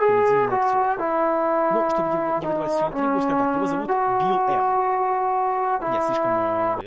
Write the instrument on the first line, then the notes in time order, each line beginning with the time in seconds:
trombone
0.00 G#4
0.50 F#4
0.98 E4
2.42 D#4
2.92 C#4
3.88 F#4
5.81 E4